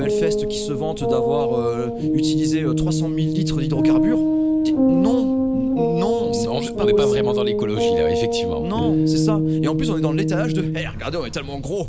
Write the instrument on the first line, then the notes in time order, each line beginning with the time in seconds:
tuba
0.00 G#3
1.00 A#3
1.99 D#3
3.75 D#4
4.76 C4
5.75 A#3
6.74 G#3
7.75 A#3
8.76 D#3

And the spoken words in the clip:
Hellfest qui se vante d'avoir euh, utilisé euh, 300 000 litres d'hydrocarbures. Non, non, Non, on n'est pas vraiment dans l'écologie là, effectivement. Non, c'est ça. Et en plus, on est dans l'étalage de Hey, regardez, on est tellement gros.